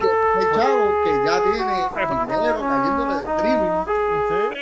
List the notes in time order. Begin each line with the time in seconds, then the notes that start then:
0.00 A4
0.63 G#4
1.58 F#4
1.95 E4
2.27 D#4
2.59 C#4
3.25 D#4
3.86 G#4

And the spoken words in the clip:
que el chavo que ya tiene Sí. dinero cayéndole de streaming. Sí,